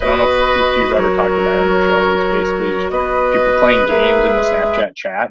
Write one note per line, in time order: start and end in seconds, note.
0.00 0.97 B3
0.00 3.86 F#4
0.00 0.95 B4
0.00 0.96 D#5
0.97 2.90 F#3
0.97 2.91 A#4
0.97 2.90 C#5
2.90 3.87 B3
2.90 4.84 B4
2.90 3.86 D#5
3.86 4.35 A#3
3.86 4.82 G#4
3.86 4.84 E5
4.35 4.83 G#3